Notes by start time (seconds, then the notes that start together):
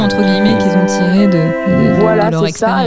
0.00 G3 D4 B4 G5
1.14 C4 E4 C5 E5
1.72 F4